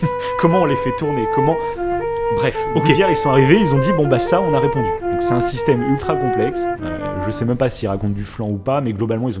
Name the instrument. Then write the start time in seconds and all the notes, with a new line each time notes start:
flute
0.00 B4
1.02 A4
1.50 A#4
1.75 F4
2.00 A#4
2.53 A4
3.51 A#4
3.75 C5
4.02 F4
4.26 A#4
4.74 A4
5.00 F4
5.55 A#4
5.75 G#4
6.00 F#4
6.50 F4
6.79 D#4
6.99 D4